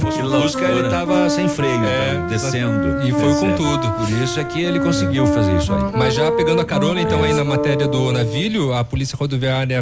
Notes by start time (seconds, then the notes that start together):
0.00 D#4
0.29 D4
0.52 C4
1.05 D4
1.58 E4
2.07 F4
2.60 C#4
3.09 D4
3.61 E4
4.10 F4
4.62 C#4
5.14 D4
5.66 G3
5.91 A3
6.14 A#3
6.71 G3
6.93 A3
7.42 D3